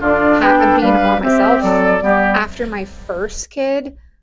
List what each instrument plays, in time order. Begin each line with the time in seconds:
0.00 bassoon D3, clarinet D4, oboe F4, flute D5
0.39 bassoon B3, oboe G4, flute G5
0.58 oboe A4
0.81 bassoon G3, oboe B4, flute F5
1.20 clarinet C4, bassoon C4, oboe G4, flute E5
1.60 bassoon F#3, oboe A4, flute D5
1.99 bassoon G3, clarinet B3, oboe G4